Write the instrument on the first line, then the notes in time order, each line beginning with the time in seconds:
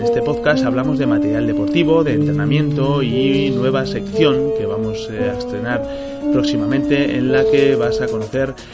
tuba
0.00 A#3
0.51 C4
1.03 D4
2.07 D3
3.09 G3
4.12 A3
5.17 B3
5.70 C#4
6.21 D4
7.26 A3